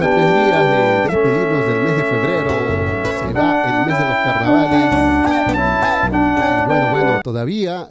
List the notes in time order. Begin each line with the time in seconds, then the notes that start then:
0.00 B3 D4 G4 G5
0.54 G3 B4
1.08 A3 C#4 A4 E5
3.34 D4 F#5
3.88 C#4 E4 G5
4.43 D4 F#5
5.30 G5
5.53 C#4 E4 A5
6.11 D4 F#5
6.40 C#4
6.65 B3 D5 G5
6.92 G3 B4 F#5